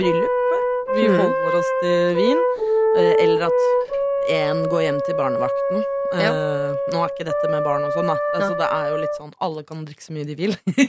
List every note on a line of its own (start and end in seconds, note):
0.01 0.86 B4
0.86 2.13 C5
2.13 2.56 B4
2.58 3.42 A4
3.42 3.85 B4
3.88 7.27 C#5
7.27 9.20 D5